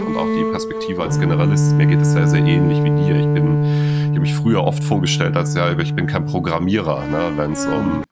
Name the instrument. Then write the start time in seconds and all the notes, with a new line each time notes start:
double bass
0.00 A3
1.06 D3
6.98 D4
7.50 C#4